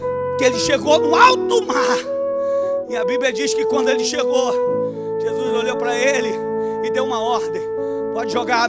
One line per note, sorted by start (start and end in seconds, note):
0.00 0.81 B4
0.86 1.24 A#4
1.24 1.66 F#4
1.66 2.03 B4
2.03 2.85 C#5
2.87 3.28 B4
3.29 4.11 A4
4.11 4.93 B4
4.93 8.63 A4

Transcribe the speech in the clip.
que ele chegou no alto mar. E a Bíblia diz que quando ele chegou, Jesus olhou para ele e deu uma ordem: pode jogar,